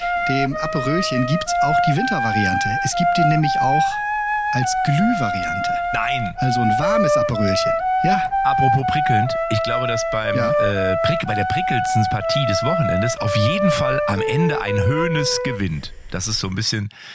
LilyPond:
\new Staff \with { instrumentName = "flute" } { \time 4/4 \tempo 4 = 123 f''4 dis''2 f''4 | g''2 f''4 g''4 | gis''4. fis''8 f''2~ | f''4 fis''4 d''4 e''4 |
fis''4 g''4 fis''4 e''4~ | e''4 d''4 e''4 fis''4~ | fis''4 e''2 d''4~ | d''4 a'4 b'2 | }